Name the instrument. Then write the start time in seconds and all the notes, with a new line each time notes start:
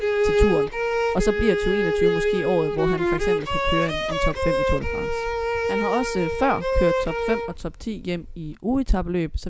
violin
0.00 G#4
0.72 A#4
1.18 G#4
2.77 F#4
2.98 F4
3.18 G#4
3.45 C#5
3.88 D#5
4.10 C#5
4.35 C5
4.81 A#4
6.61 C5
7.07 A#4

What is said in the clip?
til turen. Og så bliver 2021 måske året, hvor han for eksempel kan køre en, en top 5 i Tour de France. Han har også øh, før kørt top 5 og top 10 hjem i uetappeløb, så